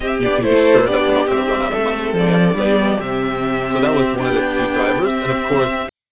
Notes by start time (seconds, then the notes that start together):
0.00 C4 G4 E5
0.22 B3 D4 D5
0.40 A3 E4 A4 C5
0.85 B3 D4 G4 D5
1.27 C4 E5
1.71 A3 A4
2.12 F3 D5
2.54 G3 B3 G4
2.99 C3 C4 E5
3.86 C4
4.18 B3 D4 G5
5.02 C4 E5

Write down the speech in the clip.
you can be sure that we're not going to run out of money and we have to lay you off. So that was one of the key drivers, and of course